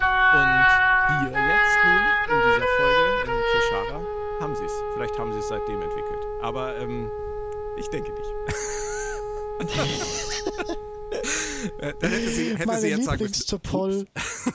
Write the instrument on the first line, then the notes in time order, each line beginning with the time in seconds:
oboe
0.00 F#4
1.33 G#4
2.28 A#4
2.60 B4
3.27 A#4
3.92 G#4